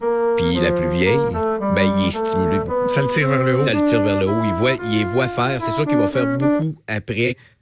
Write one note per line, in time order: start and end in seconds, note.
0.00 0.53 A#3
0.53 1.04 F3
1.04 1.31 A#3
1.33 1.59 A3
1.59 2.12 G3
2.12 2.65 A3
2.67 3.20 B3
3.20 3.71 C4
3.71 4.24 D4
4.25 4.78 E4
4.78 5.58 F4
5.58 5.85 E4
5.85 6.11 D4
6.12 6.38 C#4
6.39 6.62 D4